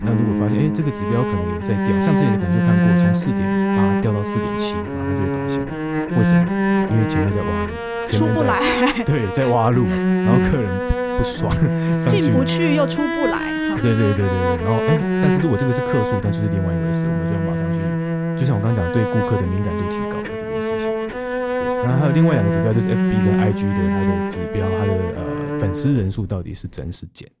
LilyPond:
\new Staff \with { instrumentName = "cello" } { \time 4/4 \tempo 4 = 74 gis,4 gis4 g4 f4 | g4 gis4 cis4 dis8 f8 | g8 dis8 gis8 ais8 b4 ais4 | fis4 b4 e2 |
e'8 dis'8 cis'8 b8 a8 fis8 b4 | e2. b4 | gis4 a4 b4 e4 | fis4 g4 a4 d4 | }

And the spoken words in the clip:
那如果发现，哎，这个指标可能有在掉，像之前可能就看过，从四点八掉到四点七，马上就会发现了。为什么？因为前面在挖路，前面在出不来。对，在挖路，然后客人不不爽，进不去又出不来。哈，对对对对对。然后，哎，但是如果这个是客数，但是是另外一回事，我们就要马上去，就像我刚刚讲，对顾客的敏感度提高了这件事情。对，那还有另外两个指标，就是 FB 跟 IG 的它的指标，它的呃粉丝人数到底是增是减？